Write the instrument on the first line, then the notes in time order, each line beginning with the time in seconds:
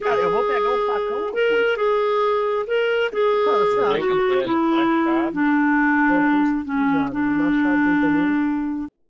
clarinet
0.00 G#4
1.33 A#4
1.77 G#4
2.66 A#4
3.12 G#4
3.97 F#4
4.44 E4
5.32 D4
6.64 C#4
7.11 D4